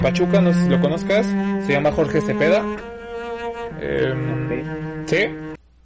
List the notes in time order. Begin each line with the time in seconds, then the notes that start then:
0.00 F3
0.91 G3
1.86 G#3
2.79 A#3
3.70 D#3